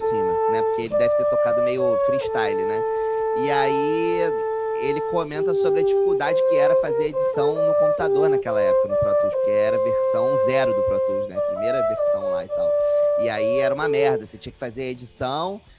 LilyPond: \new Staff \with { instrumentName = "horn" } { \time 4/4 \tempo 4 = 135 a'2 d''2 | cis''4 a'2.~ | a'1 | g'2 c''4. ais'8 |
c''8 a'8 d''4 g'4 c''4 | d''4 c''2.~ | c''4. d''8 e''4 d''8 cis''8 | d''2 cis''4 a'4 | }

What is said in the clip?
cima, né? Porque ele deve ter tocado meio freestyle, né? E aí ele comenta sobre a dificuldade que era fazer edição no computador naquela época, no Pro Tools, porque era versão zero do Pro Tools, né? Primeira versão lá e tal. E aí era uma merda, você tinha que fazer a edição